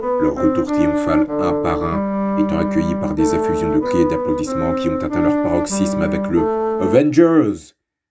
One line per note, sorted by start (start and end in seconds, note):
0.00 0.32 B3
0.35 0.65 C4
0.65 1.26 D4
1.26 1.89 D3
1.90 3.16 G3
3.16 3.79 A3
3.79 4.42 B3
4.45 5.08 C4
5.08 5.69 D4
5.69 6.32 G3
6.34 6.97 A3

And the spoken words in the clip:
leur retour triomphal un par un étant accueillis par des effusions de cris et d'applaudissements qui ont atteint leur paroxysme avec le Avengers